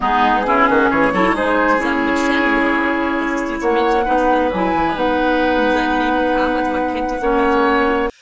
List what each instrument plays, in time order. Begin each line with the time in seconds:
0.00 bassoon G#3, clarinet B3, oboe D#4, flute G#4
0.45 bassoon C#3, clarinet C#4, oboe E4
0.69 bassoon D#3, oboe F#4
0.90 bassoon E3, oboe G#4, flute C#5
1.12 bassoon F#3, clarinet E4, oboe A4
1.33 bassoon G#3, clarinet D#4, oboe G#4, flute C5
1.78 bassoon C#4, clarinet E4, flute C#5
3.60 bassoon A#3, oboe C#5, flute F#5
4.04 bassoon B3, clarinet D#4, oboe B4
4.52 bassoon F#3, clarinet E4, flute G#5
4.73 bassoon E3
4.94 bassoon B3, clarinet D#4, flute F#5
7.20 bassoon A#3, clarinet C#4, oboe C#5